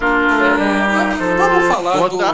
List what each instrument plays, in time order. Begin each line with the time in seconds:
0.00 bassoon A#3, clarinet D4, oboe F4, flute A#4
0.29 bassoon A3
0.58 bassoon G3, oboe G4
0.86 clarinet D#4
1.18 bassoon F3, oboe A4, flute C5
1.47 clarinet F4